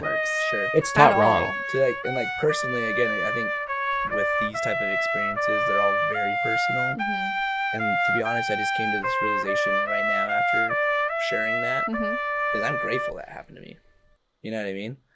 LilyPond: \new Staff \with { instrumentName = "trumpet" } { \time 4/4 \tempo 4 = 146 dis''2 cis''2~ | cis''4 fis''4 d''2~ | d''4 cis''4 d''4 e''4~ | e''4 d''2 f''4~ |
f''4 g''2 f''4 | g''2 c''4 d''4 | e''4 f''4 d''4 e''4~ | e''4 d''2. | }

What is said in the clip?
works. Sure, it's taught wrong. To like and like personally, again, I think with these type of experiences, they're all very personal. Mm-hmm. And to be honest, I just came to this realization right now after sharing that mm-hmm. is I'm grateful that happened to me. You know what I mean?